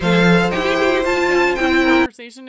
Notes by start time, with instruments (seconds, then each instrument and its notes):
0.00 cello F3, viola A4, violin C5 F5
0.51 cello E4, viola G4, violin G5
1.04 viola F4, cello F4, violin A5
1.55 cello C4, viola E4, violin G5
1.83 violin A#4